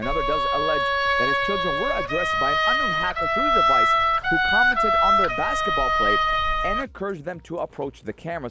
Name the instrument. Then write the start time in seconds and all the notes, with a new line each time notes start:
oboe
0.01 C#5
2.08 D#5
3.15 E5
4.23 F#5
4.75 E5
5.27 D#5